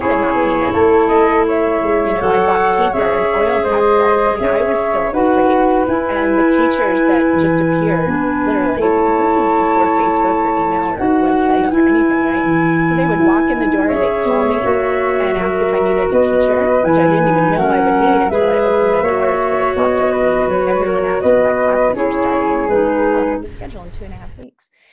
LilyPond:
<<
  \new Staff \with { instrumentName = "flute" } { \time 4/4 \tempo 4 = 82 cis''4. dis''8 e''4 fis''4 | e''4 dis''4 e''4 fis''4 | gis''1 | a''2. fis''4 |
gis''2. e''4~ | e''2 dis''4 gis''4 | fis''4 e''2 dis''4 | cis''4 dis''4 cis''4 b'4 | }
  \new Staff \with { instrumentName = "flute" } { \time 4/4 gis'4 a'4 cis''2~ | cis''4 c''4 cis''4 b'4~ | b'1 | cis''2. b'4~ |
b'2. cis''4~ | cis''4 ais'4 b'2 | ais'4 b'4 cis''4. b'8~ | b'8 ais'8 b'4 gis'2 | }
  \new Staff \with { instrumentName = "clarinet" } { \time 4/4 e'2. a'4 | gis'2. fis'4 | e'2. d'4 | e'2. fis'4 |
e'2. gis'4 | fis'2. e'8 dis'8 | cis'4 gis'4 fis'2~ | fis'2 e'4 dis'4 | }
  \new Staff \with { instrumentName = "tuba" } { \time 4/4 cis'8 b8 a4. gis8 fis4 | cis'4 gis4 cis'4 dis'4 | e'2 e4 b4 | a2. dis'4 |
e'4 e4 e'8 dis'8 cis'8 b8 | ais4 fis4 b4 e4 | fis4 gis4 ais4 b4 | fis4 b4 cis'4 gis4 | }
>>